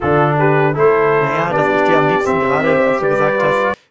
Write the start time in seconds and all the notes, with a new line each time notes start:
0.00 D3 D4 F4 A4
0.38 G4 B4
0.73 A3 E4 A4 C5
1.48 B3 D4 G4 D5
2.24 C4 E5
2.63 G4 C5
2.99 G3 B4 D5
3.38 F4